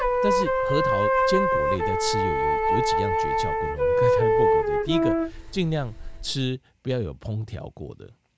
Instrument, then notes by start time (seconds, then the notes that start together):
flute
0.00 B4
0.45 C5
1.78 A4
3.77 B4
4.18 A4
4.62 G#4
4.86 E4